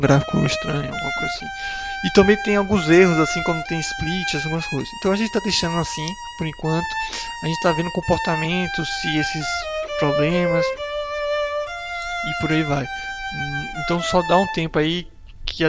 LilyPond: \new Staff \with { instrumentName = "violin" } { \time 4/4 \tempo 4 = 131 dis''2 f''4 g''4~ | g''2 f''2 | g''2 gis''8 ais''4.~ | ais''2~ ais''8 a''4 ais''8~ |
ais''4. a''4 g''4.~ | g''8 f''8 dis''8 d''4 c''4 d''8~ | d''4. f''2~ f''8 | g''2 f''8 e''8 a''4 | }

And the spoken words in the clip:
gráfico estranho, alguma coisa assim. E também tem alguns erros, assim, quando tem split, algumas coisas. Então a gente está deixando assim, por enquanto. A gente está vendo comportamentos, se esses problemas e por aí vai. Hum, então só dá um tempo aí que a